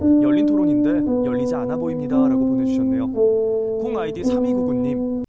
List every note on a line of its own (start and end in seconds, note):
0.00 1.05 D4
1.06 2.10 B3
2.10 3.13 C4
3.13 4.19 A3
4.23 5.24 B3